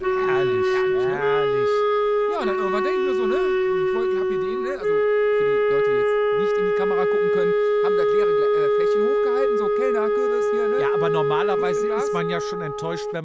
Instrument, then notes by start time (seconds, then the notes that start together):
clarinet
0.00 F#4
1.17 G#4
2.39 F#4
4.79 G#4